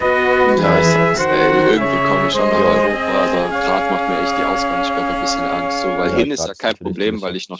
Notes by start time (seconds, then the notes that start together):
0.00 B3 F#4 B4 D#5
0.56 E3 G#4
0.62 E5
1.15 D#3 F#4 C5 F#5
1.73 C#3 G#4 C#5 E5
2.32 G#3 C5 D#5
2.91 C4 D#5
3.46 C#4 C#5 F5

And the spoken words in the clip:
Ja, Ähm, ich sag's dir, ey, irgendwie komme ich schon nach ja. Europa, aber gerade macht mir echt die Ausgangssperre ein bisschen Angst. So, weil Ja, hin ist ja kein Problem, weil ich noch.